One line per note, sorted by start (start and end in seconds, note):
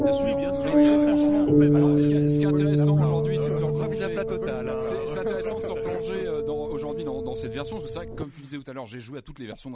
0.00 0.71 C#4
0.71 1.46 D4
1.49 2.97 D3
2.97 8.22 A3